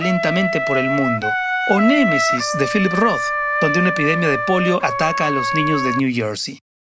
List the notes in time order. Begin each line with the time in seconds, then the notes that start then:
0.00 E5
1.21 F#5
1.78 E5
2.38 D5
4.79 C#5